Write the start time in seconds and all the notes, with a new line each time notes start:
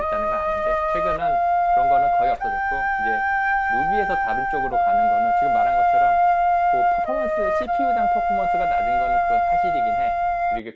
0.00 D#5
1.19 F5
2.39 G5
4.71 F5
7.05 D#5
7.66 F5